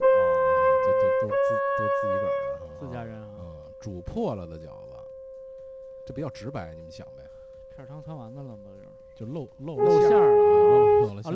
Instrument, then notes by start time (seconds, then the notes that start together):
horn
0.00 C5
1.29 C#5
2.59 C5
9.76 G#4